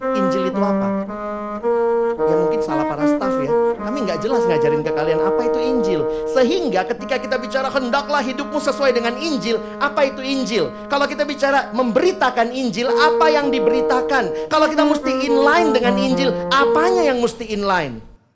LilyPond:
\new Staff \with { instrumentName = "bassoon" } { \time 4/4 \tempo 4 = 112 c'4 g4 gis4 ais4 | dis4 dis'8 d'8 c'8 ais8 gis4 | ais4 dis2.~ | dis4 gis2.~ |
gis1~ | gis1 | ais4 dis2 dis'8 d'8 | c'8 ais8 a8 g8 f4 ais4 | }